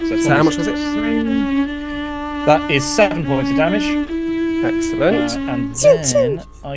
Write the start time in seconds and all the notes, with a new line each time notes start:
0.00 E4
0.42 D4
1.25 C#4
1.66 D4
3.23 C#4
3.64 D4
4.08 E4
5.09 D4
5.30 C#4